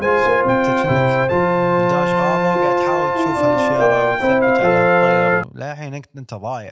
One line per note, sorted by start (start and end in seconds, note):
0.00 0.21 G#3
0.00 0.87 F4
0.00 3.33 C5
0.00 0.42 G#5
0.25 0.43 A#3
0.43 0.85 C4
0.43 1.28 G5
0.87 1.30 C3
0.87 1.28 E4
1.28 2.54 F3
1.28 4.19 F4
1.28 3.78 A5
2.54 3.15 F4
3.15 3.35 E4
3.34 3.55 D4
3.34 4.17 D5
3.55 3.76 C4
3.78 4.20 A#3
3.78 4.41 G5
4.19 4.61 C4
4.19 4.61 E4
4.19 5.43 C5
4.41 5.43 F5
4.61 5.43 F3
4.61 5.43 A4